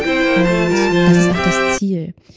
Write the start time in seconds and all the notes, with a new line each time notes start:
0.00 C4 E4 C5 G5
0.24 A#3
0.44 A3 F4 A5
0.69 G3 A#4
0.90 F3 C5
1.14 D5
1.33 C4 G4 E5 G5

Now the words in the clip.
Und das ist auch das Ziel.